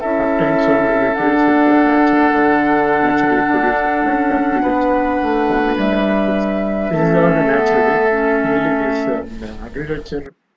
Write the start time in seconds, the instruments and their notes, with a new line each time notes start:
0.00 bassoon C#4, clarinet E4, oboe A4, flute E5
1.14 clarinet D4, bassoon D4, flute F#5
2.32 bassoon D3
3.48 bassoon D4
4.05 bassoon C#4
4.61 bassoon B3, oboe B4
5.21 bassoon A3
5.76 bassoon G3, flute E5
6.91 bassoon A3, clarinet C#4, oboe A4
7.51 clarinet B3
8.11 clarinet C#4